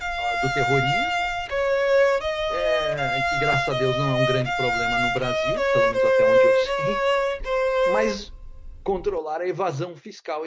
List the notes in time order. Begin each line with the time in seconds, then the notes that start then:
0.00 F5
1.49 C#5
2.21 D#5
2.97 F5
3.70 D#5
4.44 F5
5.22 D#5
5.56 C#5
5.93 C5
6.65 C#5
7.44 C5